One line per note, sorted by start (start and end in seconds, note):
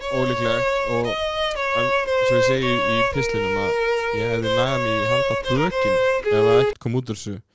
0.00 1.03 C#5
1.04 1.55 D#5
1.55 2.05 C#5
2.05 2.57 C5
2.61 3.12 C#5
3.12 4.42 A#4
4.42 4.66 C5
4.66 5.43 C#5
5.44 5.56 C5
5.56 5.69 A#4
5.70 6.22 C5
6.24 6.73 G#4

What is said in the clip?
Ólíklegt og en svo ég segi í, pislinum að ég hefði næða mig í handa bökin ef það ekkert kom út úr þessu.